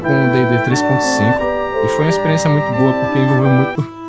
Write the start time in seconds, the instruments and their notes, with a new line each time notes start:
0.00 tuba E4, trombone E4, horn B4, trumpet G5
0.69 tuba D4, trombone F#4, horn D5, trumpet A5
1.03 tuba C4
1.39 tuba B3, trombone G4, trumpet A#5
1.71 tuba A3, horn C5
2.05 tuba G3, horn D5
2.72 tuba C4, trumpet A5
3.07 tuba D4
3.42 tuba B3, trumpet G5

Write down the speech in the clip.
com o D&D 3.5 e foi uma experiência muito boa porque envolveu muito...